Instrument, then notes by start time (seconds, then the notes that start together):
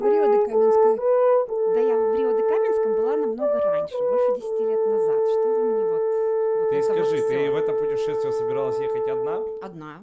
horn
0.00 G#4
0.51 A4
0.97 B4
1.48 A4
3.39 D5
3.91 B4
4.40 A4